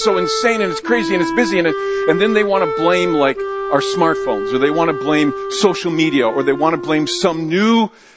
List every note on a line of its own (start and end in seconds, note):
0.00 0.82 A4
0.83 1.65 E4
1.65 2.48 G4
2.51 3.34 A4
3.35 5.83 G4
5.83 7.49 F4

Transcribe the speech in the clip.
so insane and it's crazy and it's busy and, it, and then they want to blame like our smartphones or they want to blame social media or they want to blame some new